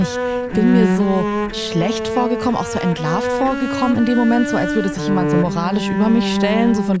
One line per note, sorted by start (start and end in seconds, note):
0.00 0.48 B3
0.52 1.00 F#3
1.00 1.49 G#3
1.50 2.50 A3
2.50 2.96 A#3
2.96 3.46 B3
3.47 3.96 C#4
3.96 4.95 D4
4.96 5.45 D3
5.45 6.94 G3